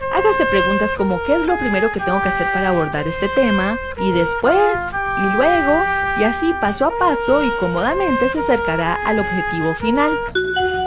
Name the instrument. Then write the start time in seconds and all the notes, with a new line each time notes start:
oboe
0.00 C5
0.98 A#4
1.47 G#4
1.99 G4
2.96 C5
3.96 A#4
4.43 F4
4.92 G4
6.88 A#4
7.87 C5
8.36 A#4
8.83 G#4
9.80 A#4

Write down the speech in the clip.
Hágase preguntas como ¿qué es lo primero que tengo que hacer para abordar este tema? Y después, y luego, y así paso a paso y cómodamente se acercará al objetivo final.